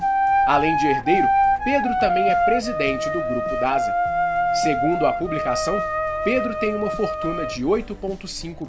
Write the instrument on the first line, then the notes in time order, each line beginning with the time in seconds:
flute
0.00 G5
0.49 G#5
1.05 G5
1.59 G#5
1.83 F#5
2.08 F5
2.61 D#5
3.68 F5
5.23 D#5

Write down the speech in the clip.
Além de herdeiro, Pedro também é presidente do grupo DASA. Segundo a publicação, Pedro tem uma fortuna de 8,5